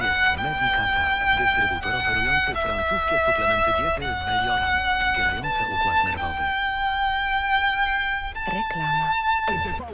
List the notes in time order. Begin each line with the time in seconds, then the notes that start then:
0.00 F#5
0.37 G5
1.81 F#5
2.54 E5
4.01 F#5
5.42 A5
6.17 G5
8.34 A5